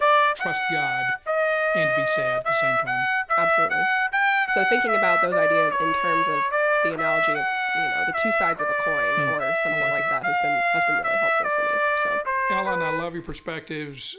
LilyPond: \new Staff \with { instrumentName = "trumpet" } { \time 4/4 \tempo 4 = 147 d''4 fis''2 dis''4~ | dis''2 e''4 fis''4 | e''4 fis''4 g''4 fis''4 | e''4 d''4 cis''2 |
d''4 e''4 fis''2 | e''4 d''2 e''4~ | e''4 f''2 e''4 | d''2 c''4 b'4 | }